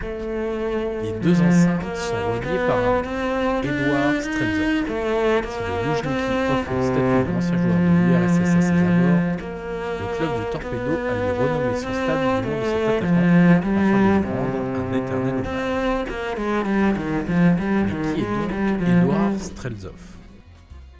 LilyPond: \new Staff \with { instrumentName = "cello" } { \time 4/4 \tempo 4 = 99 a2 f4 ais4 | b4 c'4 d'4 dis'4 | a4 ais4 c'4 c4 | f2.~ f8 ais8~ |
ais4. b2 c'8~ | c'8 a4 f4 g4 c8~ | c4. c'4 ais8 gis8 g8 | dis8 f8 g8 dis8 gis8 g8 f8 g8 | }